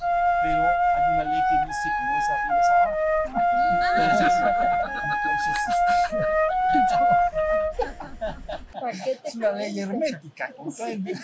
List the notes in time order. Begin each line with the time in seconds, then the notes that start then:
0.00 F5
1.23 F#5
1.68 G#5
2.49 F5
2.85 D#5
3.33 F5
4.85 G#5
5.66 F5
6.09 D#5
6.49 F#5
6.89 F5
7.32 D#5